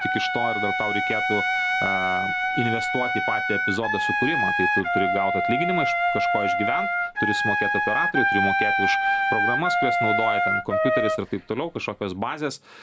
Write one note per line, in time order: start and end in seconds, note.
0.00 3.81 F#5
3.81 4.83 G#5
4.84 7.12 F5
7.14 8.13 G#5
8.13 9.63 G5
9.63 10.65 F5
10.70 11.20 D#5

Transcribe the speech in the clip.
tik iš to ir dar tau reikėtų a, investuoti į patį epizodo sukūrimą, tai tu turi gauti atlyginimą iš kažko išgyvent, turi sumokėti operatoriui, turi mokėti už programas, kurias naudoja ten kompiuteris ir taip toliau, kažkokios bazės.